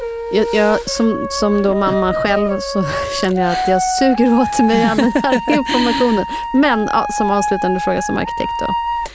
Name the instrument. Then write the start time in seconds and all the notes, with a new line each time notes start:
flute
0.00 A#4
0.85 C#5
1.68 D#5
2.49 C#5
3.33 F#5
4.13 G#5
4.98 A#5
6.61 G#5
8.23 A#5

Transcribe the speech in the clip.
Jag, jag, som, som då mamma själv så känner jag att jag suger åt mig all den här informationen. Men ja, som avslutande fråga som arkitekt då.